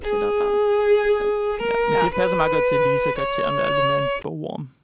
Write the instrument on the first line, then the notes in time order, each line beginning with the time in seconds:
violin
0.03 G#4
1.58 A#4
2.11 B4
3.16 C#5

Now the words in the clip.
til dig bare. Så Ja, men Ja. ja. det passer meget godt til Lisa, karakteren, der er lidt mere en bogorm.